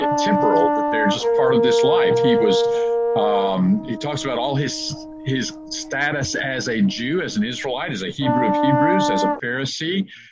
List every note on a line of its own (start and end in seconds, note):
0.00 1.18 D4
1.18 3.52 A#3
3.52 8.21 D#4
8.21 9.39 D4